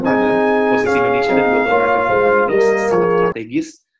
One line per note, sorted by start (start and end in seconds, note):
0.00 0.82 C4
0.00 0.85 D#4
0.00 1.68 G#4
0.00 0.85 G#5
0.85 1.26 C#4
0.85 2.48 F5
1.27 1.67 C4
1.27 1.68 D#4
1.67 2.08 A#3
1.67 2.52 F4
1.67 2.08 C#5
2.08 2.49 G#3
2.08 2.48 C5
2.48 2.90 G3
2.48 3.32 A#3
2.48 2.89 A#4
2.48 2.89 D#5
2.91 3.32 F3
2.91 3.32 G#4
2.91 3.32 C#5